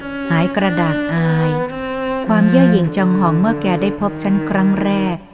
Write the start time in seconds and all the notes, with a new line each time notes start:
0.00 C#4
0.58 D4
1.14 B3
1.70 C4
2.26 F3
2.86 D3
3.99 D#3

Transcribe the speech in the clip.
หายกระดากอายความเย่อหยิ่งจองหองเมื่อแกได้พบฉันครั้งแรก